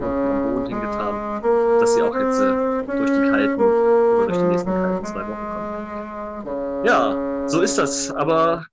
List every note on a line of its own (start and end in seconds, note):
0.00 0.69 C#3
0.70 1.41 G#3
1.42 2.11 A#3
2.11 2.83 C4
2.87 3.57 C#4
3.57 4.28 A#3
4.28 4.63 F3
4.65 5.00 F#3
5.02 6.44 G#3
6.44 8.58 C#3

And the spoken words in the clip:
unten am Boden hingetan, dass sie auch jetzt äh, durch die kalten oder durch die nächsten kalten zwei Wochen kommen. Ja, so ist das. Aber